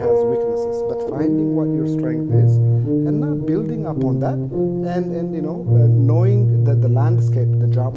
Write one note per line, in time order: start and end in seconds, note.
0.00 1.12 A#3
1.15 2.28 D#3
2.28 2.83 A#2
2.83 3.40 D3
3.40 3.95 D#3
3.95 4.51 C3
4.53 5.65 F3
5.65 7.91 A#2